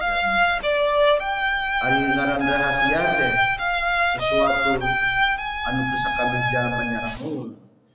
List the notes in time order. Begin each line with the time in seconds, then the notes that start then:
0.00 F5
0.62 D5
1.19 G5
2.40 G#5
2.98 G5
3.58 F5
4.19 D#5
4.46 F5
4.80 G5
5.37 G#5